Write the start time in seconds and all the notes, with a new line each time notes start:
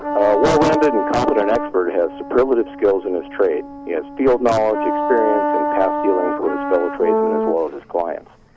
0.00 D4
1.71 C#4
4.70 D4
6.45 C#4
6.99 A3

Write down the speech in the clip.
A well rounded and competent expert has superlative skills in his trade. He has field knowledge, experience, and past dealings with his fellow tradesmen as well as his clients.